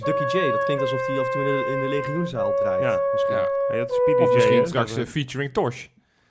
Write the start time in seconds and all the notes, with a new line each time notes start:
0.01 C#5
0.78 C5
2.34 C#5
3.89 B4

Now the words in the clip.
Ducky J, dat klinkt alsof hij af en toe in de, in de legioenzaal draait. Ja. Misschien. Ja. Hey, dat is Speedy Of J, misschien hè? straks eh, eh, featuring Tosh.